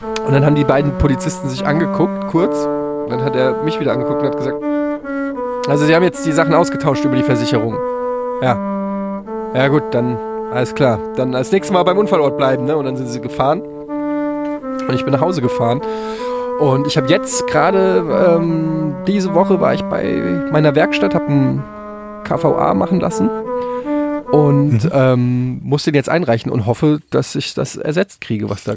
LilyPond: \new Staff \with { instrumentName = "bassoon" } { \time 4/4 \tempo 4 = 78 a4 fis4 g4 d4 | a4 d4 d'8 cis'8 b4 | cis'4 d'4 b4 g4 | a2. d4~ |
d2 d'4 c'4 | b8 a8 b4 c'8 b8 a8 g8 | fis4 g4 cis'4 d'4 | gis4 e4 a8 b8 d'8 b8 | }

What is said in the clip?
Und dann haben die beiden Polizisten sich angeguckt, kurz. Und dann hat er mich wieder angeguckt und hat gesagt, also sie haben jetzt die Sachen ausgetauscht über die Versicherung. Ja. Ja gut, dann alles klar. Dann als nächstes Mal beim Unfallort bleiben, ne? Und dann sind sie gefahren. Und ich bin nach Hause gefahren. Und ich habe jetzt gerade, ähm, diese Woche war ich bei meiner Werkstatt, habe ein KVA machen lassen. und ähm, muss den jetzt einreichen und hoffe, dass ich das ersetzt kriege, was da